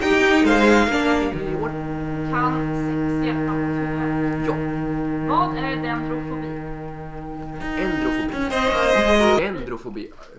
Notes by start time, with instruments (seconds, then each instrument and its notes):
0.00 viola D#4, cello D#4, violin G4 G5
0.43 cello G#3, violin C5 F5
0.86 cello A#3, viola D4, violin A#4
1.34 cello D#3, viola D#4, violin G5
7.60 cello D#4
8.32 cello C#4
8.49 cello C4, violin C5 D#5
8.71 cello A#3
8.94 cello G#3, viola G#4
9.19 viola F#4, violin A#4